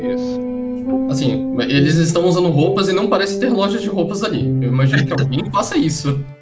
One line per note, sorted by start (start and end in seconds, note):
0.00 0.85 B3
0.85 1.73 C4
1.75 2.61 F3
2.61 4.37 G3
4.39 5.27 C3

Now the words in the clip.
isso. Assim, eles estão usando roupas e não parece ter lojas de roupas ali. Eu imagino que alguém faça isso.